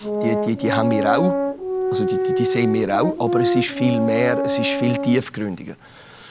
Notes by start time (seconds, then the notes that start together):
0.00 G#3
0.52 C#4
1.57 F#4
2.89 D#4
3.16 F4
3.67 C#4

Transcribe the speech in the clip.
die, die, die haben wir auch, also die, die, die sehen wir auch, aber es ist viel mehr, es ist viel tiefgründiger.